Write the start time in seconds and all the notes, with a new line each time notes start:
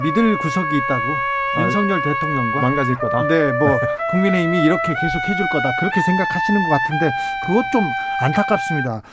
0.00 C#5
2.99 D5
3.98 E5
4.94 F#5
5.91 A5
6.90 G5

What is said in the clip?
믿을 구석이 있다고 윤석열 대통령과 망가질 거다. 네, 뭐 국민의힘이 이렇게 계속 해줄 거다 그렇게 생각하시는 것 같은데 그것 좀 안타깝습니다.